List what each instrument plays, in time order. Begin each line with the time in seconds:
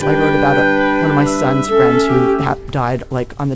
0.00 tuba G3, clarinet D4, violin B4, oboe G5
1.25 oboe E5
1.67 tuba A3, clarinet C#4, violin A4
2.08 violin G4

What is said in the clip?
I wrote about a, one of my son's friends who ha- died like on the